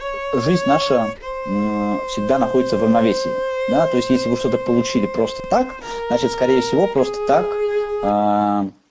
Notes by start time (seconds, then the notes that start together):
0.00 C#5
1.21 C5
5.81 A#4
6.99 G#4